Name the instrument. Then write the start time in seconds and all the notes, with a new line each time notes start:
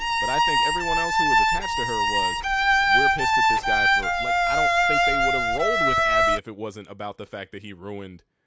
violin
0.00 A#5
0.80 A5
1.61 A#5
2.43 G5
3.18 A5
3.63 G5
4.02 F5
5.59 E5